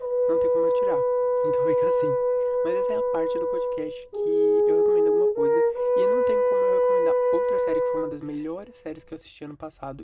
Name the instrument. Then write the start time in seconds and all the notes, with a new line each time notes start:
horn
0.00 B4
4.12 G#4
5.35 A#4
5.75 B4